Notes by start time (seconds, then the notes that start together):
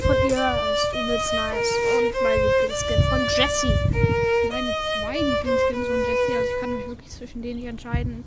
0.00 C5
0.35 D5
0.92 D#5
1.52 A#4
2.13 C5
2.68 D5
3.92 A#4
4.50 D#5
5.14 D5
5.44 C5
5.72 B4